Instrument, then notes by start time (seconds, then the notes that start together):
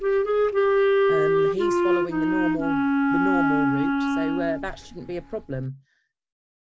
clarinet
0.00 G4
0.24 G#4
0.52 G4
1.56 F4
2.08 D#4
2.57 C#4